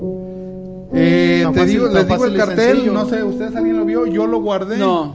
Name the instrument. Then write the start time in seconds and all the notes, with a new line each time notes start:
tuba
0.00 F#3
0.91 C4
1.80 C#4
2.69 B3
3.56 E4